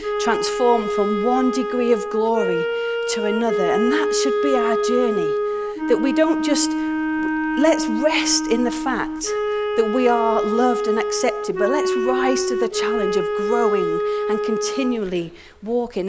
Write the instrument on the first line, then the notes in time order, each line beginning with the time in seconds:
clarinet
0.00 G#4
2.30 A#4
3.45 G#4
5.76 D#4
9.23 G#4
11.53 F#4
12.70 G#4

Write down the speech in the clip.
transformed from one degree of glory to another. And that should be our journey. That we don't just, let's rest in the fact that we are loved and accepted, but let's rise to the challenge of growing and continually walking.